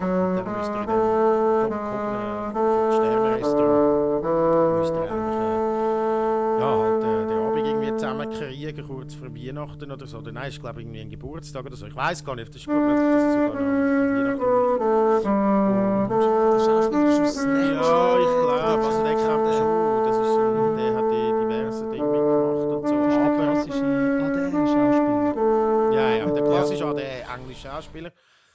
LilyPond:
\new Staff \with { instrumentName = "bassoon" } { \time 4/4 \tempo 4 = 71 fis8 gis8 a4 gis4 a4 | d4 e4 a2~ | a2 d2~ | d2. d'4 |
cis'4 b8 a8 g4 a4 | d'8 cis'8 b4 a2~ | a2 d4 d'4 | cis'4 d'4 a4 d4 | }